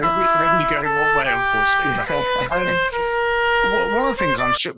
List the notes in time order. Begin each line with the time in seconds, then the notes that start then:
0.01 E4
0.84 A4
1.25 G4
2.07 B4
2.51 C5
2.92 A#4
4.17 C5
4.37 D5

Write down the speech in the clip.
it's only going one way, unfortunately. But, um, one of the things I'm struck